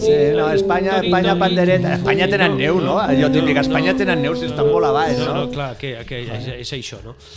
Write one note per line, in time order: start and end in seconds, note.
0.00 0.50 A3
0.50 1.01 G3
1.04 2.03 F3
2.03 3.05 G3
3.06 4.04 C4
4.04 4.55 B3
4.57 5.05 A3
5.05 5.55 B3